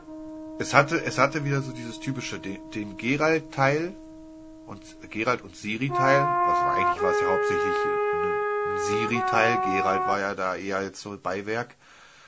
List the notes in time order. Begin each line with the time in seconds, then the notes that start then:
0.00 D#4
5.89 F4
6.96 G#4
9.12 F#4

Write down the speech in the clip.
es hatte es hatte wieder so dieses typische den, den Geralt Teil und Geralt und Siri Teil, was war eigentlich war es ja hauptsächlich ein, ein Siri Teil, Geralt war ja da eher jetzt so Beiwerk.